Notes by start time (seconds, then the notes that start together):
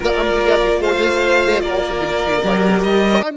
0.00 A#3 F4 A#4 D5
0.81 A3 C5 F5
1.60 A#3 A#4 D5
2.42 F#3 G4
2.83 G3 D#5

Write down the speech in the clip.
the Anbiya before this, they have also been treated like this. So I'm